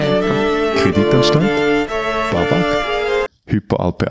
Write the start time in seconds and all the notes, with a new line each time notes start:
0.00 F#3 D4 A4 D5
0.21 G3 E5
0.49 A3
0.71 C#4 G4
0.92 D3 A3 F4 D5
1.40 D4 A4 F5
1.88 A3 A4 C#5 E5
2.34 D4 D5 F5
2.83 A#3 G#4
3.06 C5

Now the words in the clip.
ja, komm. Kreditanstalt, BAWAG, Hypo-Alpe